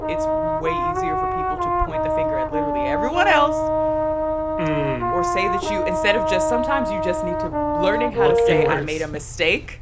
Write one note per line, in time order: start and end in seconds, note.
0.00 0.62 D#4
0.64 0.95 F4
0.95 1.57 F#4
1.57 1.88 F4
1.88 2.50 D#4
2.50 3.12 D4
3.12 4.99 D#4
4.99 5.62 F4
5.64 7.50 D#4
7.50 8.12 D4
8.12 8.75 A#3